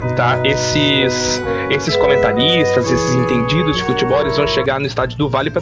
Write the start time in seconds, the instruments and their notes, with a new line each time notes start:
0.00 tuba B2, trombone D#4, horn F#4, trumpet B4
0.98 tuba B3
1.44 tuba A#3, trombone C#4
1.87 tuba G#3, trombone B3, horn B4, trumpet E5
2.35 tuba F#3, trumpet D#5
2.83 tuba E3, trombone G#4, trumpet C#5
3.29 tuba C#3
3.73 tuba F#3, trombone F#4, horn A#4
4.21 trombone E4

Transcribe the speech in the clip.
tá? Esses, esses comentaristas, esses entendidos de futebol, eles vão chegar no estádio do Vale para